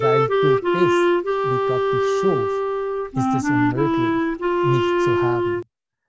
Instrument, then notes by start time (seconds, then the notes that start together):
clarinet
0.00 A4
0.28 G4
0.62 F4
1.23 G4
3.12 C4
3.41 D4
3.74 E4
4.39 F4